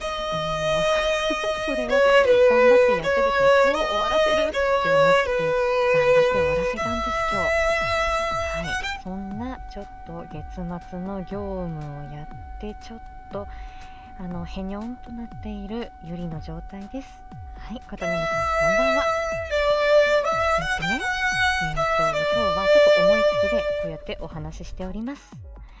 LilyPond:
\new Staff \with { instrumentName = "violin" } { \time 4/4 \tempo 4 = 80 dis''2~ dis''8 cis''8 b'4 | cis''4 dis''4 cis''4 b'4~ | b'4 e''2~ e''8 fis''16 g''16 | fis''1~ |
fis''1~ | fis''1 | e''2 d''4 e''8 fis''16 g''16 | fis''4 e''8 d''2~ d''8 | }